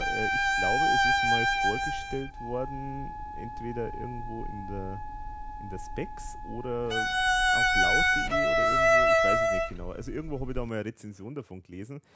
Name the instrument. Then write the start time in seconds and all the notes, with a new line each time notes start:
violin
0.00 G5
2.30 G#5
6.90 F#5
8.31 E5